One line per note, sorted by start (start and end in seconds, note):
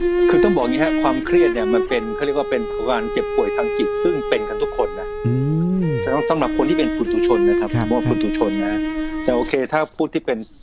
0.00 0.59 F4
0.61 1.23 D#4
1.26 1.55 F4
1.55 1.86 F#4
1.88 5.79 G#4
5.82 6.40 A#4
6.40 7.03 D#4
7.05 7.66 F4
7.66 9.51 D#4